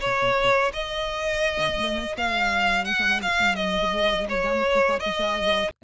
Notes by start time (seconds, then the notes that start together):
0.00 C#5
0.73 D#5
2.17 F5
2.84 F#5
3.22 F5
3.55 D#5
4.29 C#5
4.99 D#5